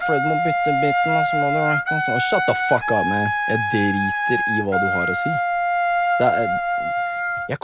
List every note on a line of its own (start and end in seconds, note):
0.00 1.85 F5
1.85 2.79 F#5
2.80 4.67 G#5
4.71 7.51 F5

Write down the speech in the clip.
fordi du må bytte biten, og så må du oh, Shut the fuck up, man! Jeg driter i hva du har å si. Er Jeg